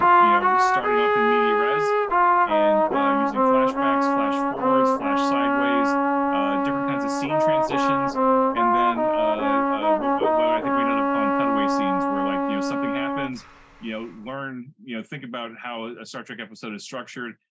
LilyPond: \new Staff \with { instrumentName = "trombone" } { \time 4/4 \tempo 4 = 144 f'4 fis'4 gis'2~ | gis'4 f'4 dis'4 cis'4 | c'4 cis'2 c'4 | cis'1~ |
cis'4. dis'4 cis'4 c'8~ | c'8 f'4 dis'4 cis'4 dis'8 | cis'8 dis'4 cis'2~ cis'8~ | cis'1 | }